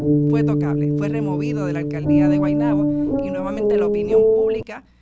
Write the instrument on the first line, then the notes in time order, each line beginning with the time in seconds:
tuba
0.00 D3
2.05 D4
3.10 C#4
3.56 G#3
4.09 A3